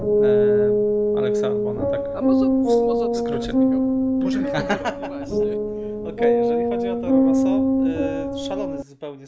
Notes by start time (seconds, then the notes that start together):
0.00 G#3
1.78 C#4
2.20 C4
2.64 A#3
3.52 C4
4.40 C#4
5.30 G#3
6.17 A#3
7.06 C4
7.95 C#4